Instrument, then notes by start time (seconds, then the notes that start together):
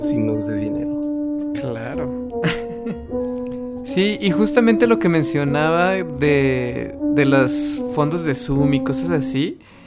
tuba
0.00 D4
1.54 C#4
1.93 B3
2.30 A#3
3.10 B3
3.87 C#4
4.27 D4
4.65 E4
5.46 B3
6.25 C#4
6.99 D4
7.76 B3
8.56 C4